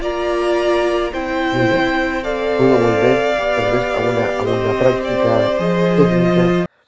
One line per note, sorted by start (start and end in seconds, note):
0.00 1.11 A#3
0.00 1.12 F4
0.00 1.12 D5
0.00 1.13 A#5
1.12 3.36 C4
1.12 2.23 E4
1.12 2.23 C5
1.12 2.24 G5
2.23 3.34 A4
2.23 4.43 D5
2.23 4.45 F5
3.37 4.47 B3
3.37 5.57 G4
4.43 5.59 C4
4.43 6.66 C5
4.43 5.00 D#5
5.04 5.58 D5
5.57 6.66 F3
5.57 6.10 G#4
5.57 6.66 D#5
6.10 6.66 F4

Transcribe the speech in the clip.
Muy bien. Puedo volver tal vez a una, a una práctica técnica